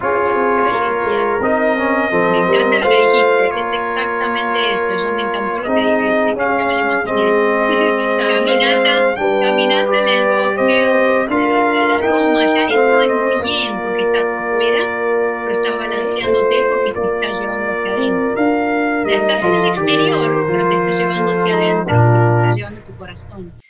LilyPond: <<
  \new Staff \with { instrumentName = "trumpet" } { \time 4/4 \tempo 4 = 85 cis''2 dis''2 | f''4 cis''2. | dis''4 f''4 dis''2 | f''4 g''4 d''4 dis''4 |
f''4 g''4 f''8 dis''8 d''4~ | d''2. c''4 | d''2 f''4 dis''4 | d''8 c''2~ c''8 ais'4 | }
  \new Staff \with { instrumentName = "horn" } { \time 4/4 gis'4 ais'2 a'8 ais'8 | c''4 ais'2. | gis'1 | c''4 b'2 c''4 |
ais'2 c''4 ais'4~ | ais'2. c''4 | ais'2.~ ais'8 a'8 | ais'2 a'4 f'4 | }
  \new Staff \with { instrumentName = "trombone" } { \time 4/4 f'2 dis'8 cis'8 c'4 | f'1 | dis'4 cis'4 c'2~ | c'4 d'4 g'2 |
f'4 dis'4 c'4 f'4~ | f'1~ | f'2. dis'8 f'8 | g'4 f'4. dis'8 d'4 | }
  \new Staff \with { instrumentName = "tuba" } { \time 4/4 cis'8 c'8 ais8 gis8 c'4 f8 g8 | a4 ais2. | c'4 cis'4 gis2~ | gis4 g2 c'4 |
d'4 dis'4 a4 ais4~ | ais2. a4 | ais4. c'8 d'4 g8 f8 | dis4 f2 ais,4 | }
>>